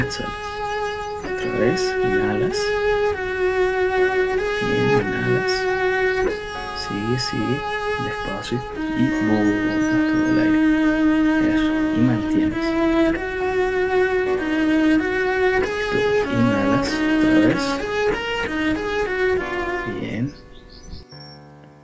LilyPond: \new Staff \with { instrumentName = "cello" } { \time 4/4 \tempo 4 = 96 gis'2 fis'2 | gis'4 fis'2 gis'4 | fis'2 gis'2~ | gis'2 dis'2~ |
dis'1 | e'4 fis'2 dis'4 | fis'4 gis'4 cis'4 dis'4 | cis'8 gis'8 ais'8 dis'8 gis'8 fis'8 f'4 | }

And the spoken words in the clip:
exhalas. Otra vez, inhalas. Bien, inhalas. Sigue, sigue, despacio y botas todo el aire. Eso, y mantienes. Listo, inhalas otra vez. Bien,